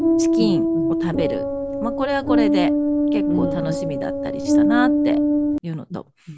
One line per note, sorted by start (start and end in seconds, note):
0.00 1.11 E4
1.14 2.25 C#4
2.26 3.37 D4
3.39 4.45 C#4
4.45 5.57 D4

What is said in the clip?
チキンを食べる。まあ、これはこれで結構楽しみだったりしたなっていうのと、